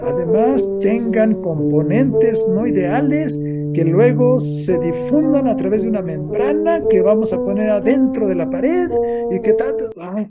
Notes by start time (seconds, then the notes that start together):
0.01 B3
0.25 A3
0.51 G3
1.03 F#3
1.55 D3
2.11 A3
2.59 D3
4.69 B3
5.21 C4
5.74 F#3
6.28 G#3
6.82 A3
7.30 B3
7.82 C4
8.90 A#3
9.42 A3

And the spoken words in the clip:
además tengan componentes no ideales que luego se difundan a través de una membrana que vamos a poner adentro de la pared y que tal, ay,